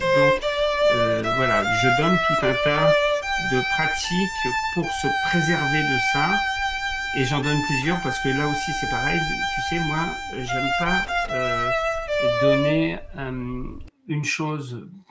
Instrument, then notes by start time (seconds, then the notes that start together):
violin
0.00 C5
0.41 D5
1.23 E5
1.62 F5
2.01 E5
2.42 D5
3.22 G5
4.03 A5
4.82 G5
7.43 A5
7.85 G5
10.48 F5
10.85 G5
11.07 F5
11.28 E5
12.07 D5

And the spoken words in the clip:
Donc euh, voilà, je donne tout un tas de pratiques pour se préserver de ça. Et j'en donne plusieurs parce que là aussi c'est pareil. Tu sais, moi, j'aime pas donner une chose